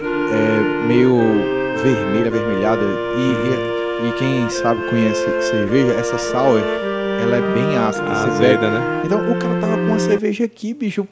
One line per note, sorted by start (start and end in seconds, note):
0.00 1.13 D3
0.00 1.12 D4
0.00 1.16 F4
0.00 1.14 A#4
1.12 2.28 C3
1.12 2.26 D#4
1.12 1.71 G4
1.12 2.28 C5
1.71 2.28 A4
2.26 3.41 A#2
2.26 6.79 F4
2.26 4.54 A#4
2.26 4.51 D5
3.42 4.54 A#3
4.51 5.67 A3
4.51 5.65 C5
4.51 5.67 C5
5.68 6.25 A#3
5.68 9.07 A#4
5.68 7.38 D5
6.26 6.80 A3
6.80 7.93 G3
6.80 7.94 G4
7.39 7.91 D#5
7.91 8.51 D3
7.91 9.64 F4
7.91 9.04 F5
8.51 9.07 D#3
9.07 10.18 F3
9.07 9.63 A4
9.07 10.18 C5
9.63 10.18 D#4
9.63 10.18 G4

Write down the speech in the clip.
é, meio vermelha, avermelhada. E, Uhum. e, e quem sabe, conhece cerveja, essa sour, ela é bem ácida. Você Azeda, né? então, o cara tava com uma cerveja aqui, bicho.